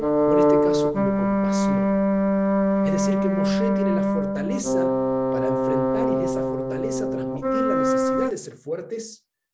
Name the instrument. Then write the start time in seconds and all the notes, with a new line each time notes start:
bassoon
0.00 D3
0.94 G3
4.62 C3
7.41 C4